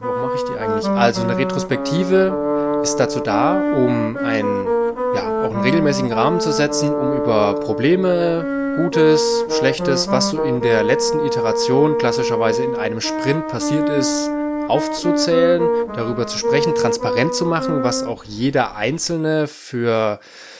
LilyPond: \new Staff \with { instrumentName = "bassoon" } { \time 4/4 \tempo 4 = 106 b4 a8 g8 fis4 cis4 | d4.~ d16 d'4. cis'8 b16~ | b16 ais8 b8 a8 g4 a4 d16~ | d2~ d8. cis'4 ais16~ |
ais8. dis8 f8 g8 dis8 ais4~ ais16~ | ais2. dis'4 | d'2 dis'8 d'8 c'8 ais8 | gis4 ais4 b4 c'4 | }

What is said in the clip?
Warum mache ich die eigentlich? Also eine Retrospektive ist dazu da, um ein ja, auch einen regelmäßigen Rahmen zu setzen, um über Probleme, Gutes, Schlechtes, was so in der letzten Iteration klassischerweise in einem Sprint passiert ist, aufzuzählen, darüber zu sprechen, transparent zu machen, was auch jeder Einzelne für